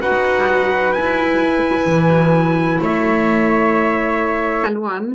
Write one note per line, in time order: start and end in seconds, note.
0.00 0.92 D#4
0.00 0.95 F#4
0.00 2.80 B4
0.00 0.92 F#5
0.92 1.86 E4
0.92 4.67 E4
0.92 2.80 G#5
1.86 2.79 E3
2.80 4.67 A3
2.80 4.67 C#5
2.80 4.67 E5